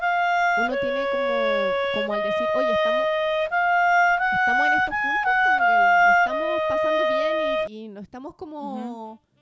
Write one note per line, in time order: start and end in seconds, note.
0.00 0.70 F5
0.70 2.08 C#5
2.08 3.48 D#5
3.50 4.19 F5
4.19 4.88 F#5
4.90 5.24 G#5
5.24 5.58 F#5
5.58 6.28 F5
6.28 7.67 D#5